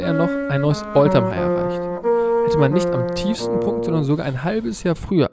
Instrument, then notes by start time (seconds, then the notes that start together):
bassoon
0.00 C#4
0.69 G#3
1.03 F#3
1.33 F3
2.02 A#3
2.69 F3
3.37 A#2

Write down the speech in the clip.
er noch ein neues Alltime High erreicht. Hätte man nicht am tiefsten Punkt, sondern sogar ein halbes Jahr früher,